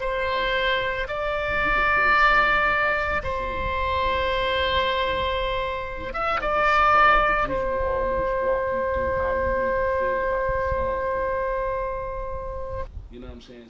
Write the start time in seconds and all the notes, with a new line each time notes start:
0.00 C5
1.08 D5
3.23 C5
6.13 E5
6.41 D5
7.48 C5